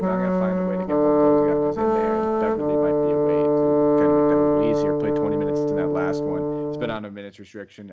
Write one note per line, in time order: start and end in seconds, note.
0.00 0.87 F#3
0.87 1.74 D3
1.75 2.57 A3
2.57 6.91 D3